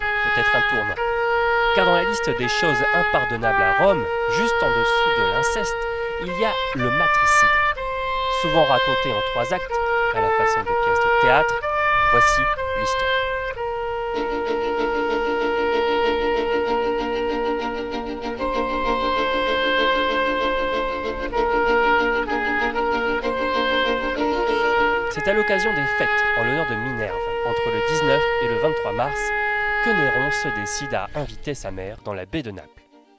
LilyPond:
\new Staff \with { instrumentName = "oboe" } { \time 4/4 \tempo 4 = 62 gis'4 ais'4. gis'4 g'8 | ais'2~ ais'8 c''8 d''4 | c''2 ais'8 a'8 ais'4 | d''4 c''4 ais'2~ |
ais'2. c''4~ | c''2 ais'4 gis'8 ais'8 | c''4 ais'4 gis'2 | ais'2 gis'2 | }